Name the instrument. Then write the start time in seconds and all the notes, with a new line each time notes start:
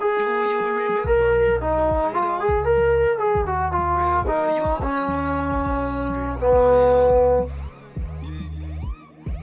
trombone
0.00 G#4
1.06 A#4
1.60 D#4
2.13 F4
2.39 G#4
2.65 A#4
3.18 G#4
3.46 F#4
3.72 F4
4.27 D#4
4.82 C#4
6.39 B3